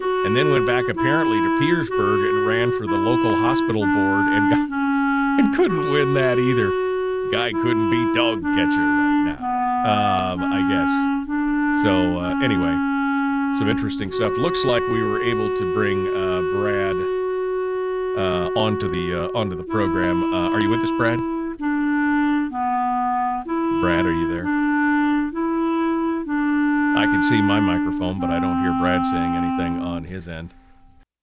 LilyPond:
\new Staff \with { instrumentName = "clarinet" } { \time 4/4 \tempo 4 = 64 fis'4 e'4 fis'4 e'4 | d'4 cis'4 fis'2 | e'4 d'4 b4 cis'4 | d'4 cis'2 fis'4~ |
fis'1~ | fis'4 e'2 d'4 | b4 e'4 d'4 e'4 | d'2 c'2 | }